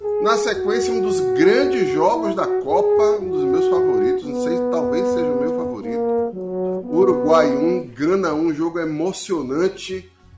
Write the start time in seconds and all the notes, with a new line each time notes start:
0.00 G#4
0.52 F#4
2.10 E4
2.37 F#4
2.66 G#4
3.20 F#4
4.22 B3
5.81 A#3
6.32 F#3
6.82 B3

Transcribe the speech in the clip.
Na sequência, um dos grandes jogos da Copa, um dos meus favoritos, não sei, talvez seja o meu favorito. Uruguai 1, Gana 1, jogo emocionante